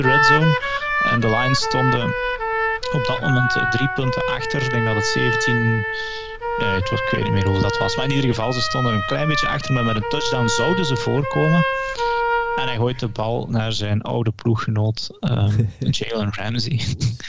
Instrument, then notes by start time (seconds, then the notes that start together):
oboe
0.02 A4
0.40 B4
0.60 C#5
0.79 D5
1.20 C#5
1.61 A4
1.99 B4
2.38 A4
2.82 B4
3.21 F#4
4.01 B4
4.38 A4
6.40 A#4
6.81 C5
7.20 A#4
8.40 D#5
9.18 D5
9.60 D#5
10.01 A#4
11.22 C5
11.97 A#4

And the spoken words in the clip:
red zone. En de Lions stonden op dat moment eh, drie punten achter. Ik denk dat het 17. Ja, het was, ik weet niet meer hoeveel dat was. Maar in ieder geval, ze stonden een klein beetje achter. Maar met een touchdown zouden ze voorkomen. En hij gooit de bal naar zijn oude ploeggenoot, um, Jalen Ramsey.